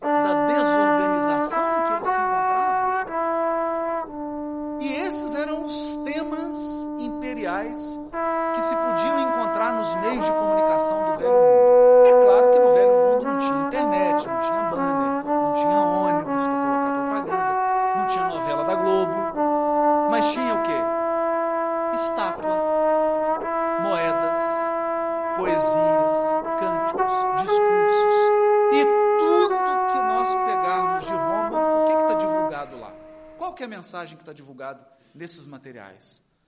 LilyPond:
\new Staff \with { instrumentName = "trombone" } { \time 4/4 \tempo 4 = 59 d'4. e'8 fis'4 e'4 | d'1 | e'2 dis'4 b4~ | b4 cis'8 d'8 e'8 cis'8 d'4 |
cis'4 fis'4 e'4 d'4 | e'2 dis'4 e'4~ | e'4 dis'4 e'8 fis'8 gis'4~ | gis'4 fis'4. e'8 dis'4 | }